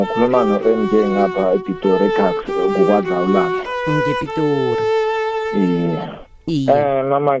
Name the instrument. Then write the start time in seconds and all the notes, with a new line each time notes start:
violin
0.00 A4
0.33 G4
0.61 F#4
1.82 A4
2.47 G4
3.04 F#4
3.64 B4
4.25 A4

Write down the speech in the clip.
ukhuluma no MJ ngapha ePitori Tax kukwadla ulala. ngepitori Eh. iye Eh mama